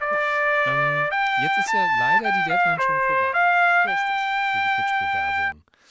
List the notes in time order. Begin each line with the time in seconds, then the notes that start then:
0.00 D5
1.11 G5
1.67 A5
2.23 G5
2.49 F5
2.78 C5
3.33 F5
3.87 G5